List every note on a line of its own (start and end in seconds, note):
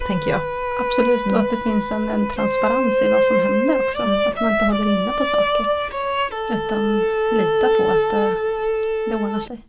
0.00 2.36 B4
2.36 3.94 C5
3.94 4.33 D5
4.36 4.72 E5
4.72 5.90 D5
5.91 6.30 C#5
6.30 9.46 A4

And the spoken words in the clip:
tänker jag. Absolut, mm. och att det finns en, en, transparens i vad som händer också. Mm. Att man inte håller inne på saker. Utan lita på att det, det ordnar sig.